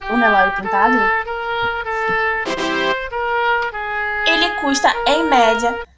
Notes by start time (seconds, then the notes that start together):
0.01 G4
0.64 A4
1.25 A#4
1.84 A4
2.48 C5
3.11 A#4
3.72 G#4
4.93 A#4